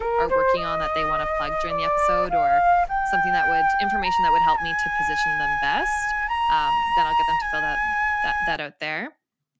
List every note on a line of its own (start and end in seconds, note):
0.00 0.29 A#4
0.29 0.56 C5
0.56 1.69 D#5
1.69 2.26 D5
2.29 2.86 F5
2.88 4.02 G5
4.02 4.57 A#5
4.57 6.28 G#5
6.28 7.41 A#5
7.41 8.55 G#5